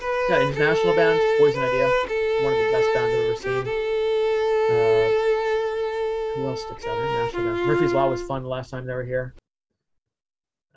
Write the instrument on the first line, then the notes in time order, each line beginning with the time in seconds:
violin
0.00 B4
0.55 A4
1.54 B4
2.08 A4
3.42 G4
3.65 A4
6.81 A#4
7.33 F4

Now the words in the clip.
yeah, international bands, Poison Idea, one of the best bands I've ever seen. Uh, who else sticks out? International bands. Murphy's Law was fun the last time they were here.